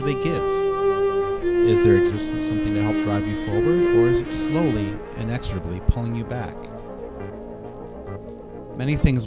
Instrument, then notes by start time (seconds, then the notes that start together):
viola
0.00 G4
1.42 F4
2.13 D#4
3.51 F4
4.25 D#4
4.95 G#4